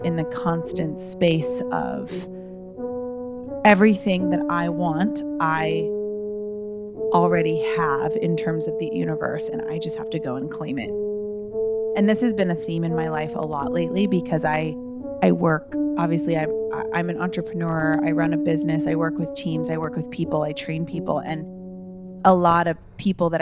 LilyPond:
\new Staff \with { instrumentName = "tuba" } { \time 4/4 \tempo 4 = 86 b4 fis4 b4 fis4 | b4 cis'4 d'2 | gis2 a2~ | a2.~ a8 gis8~ |
gis8 a2 ais4 b8~ | b4. cis'4 d'4 a8~ | a4. d'2 cis'8 | b4 cis'4 fis2 | }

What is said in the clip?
in the constant space of everything that I want, I already have in terms of the universe, and I just have to go and claim it. And this has been a theme in my life a lot lately because I I work obviously I'm I'm an entrepreneur, I run a business, I work with teams, I work with people, I train people and a lot of people that